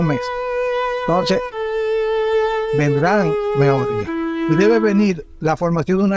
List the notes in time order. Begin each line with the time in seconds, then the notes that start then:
0.00 B4
1.51 A4
3.03 G#4
4.06 E4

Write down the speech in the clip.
mes. Entonces, vendrán mejorías. Debe venir la formación de una